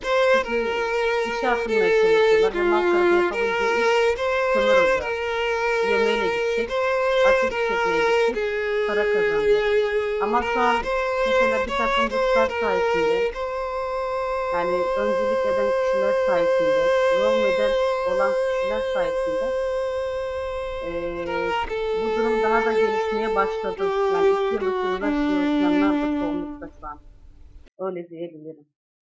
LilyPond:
\new Staff \with { instrumentName = "violin" } { \time 4/4 \tempo 4 = 72 c''8 ais'4. a'4 f'4 | ais'4 c''4 ais'2 | c''4 ais'4 gis'2~ | gis'8 ais'8 c''4 cis''8 c''8 ais'4 |
c''1~ | c''1~ | c''4. ais'8 a'2~ | a'8 g'4 fis'8 d'2 | }